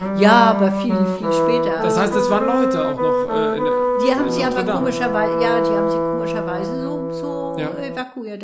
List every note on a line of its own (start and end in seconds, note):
0.00 0.87 G3
0.87 1.17 F#3
1.21 1.77 E3
1.77 2.06 A3
2.09 2.38 B3
2.38 2.95 C4
2.95 3.25 B3
3.27 3.56 A3
3.56 4.15 B3
4.15 4.74 B2
4.74 8.01 E3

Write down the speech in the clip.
Ja, aber viel, viel später. Das Also, heißt, es waren Leute auch noch äh, in der. die haben in sie Notre aber Dame. komischerweise, ja, die haben sie komischerweise so, so Ja. evakuiert.